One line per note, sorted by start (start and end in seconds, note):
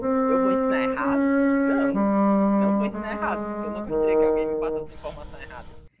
0.00 0.97 C4
0.98 1.93 C#4
1.93 2.90 G3
2.92 3.88 G#3
3.88 4.84 D#3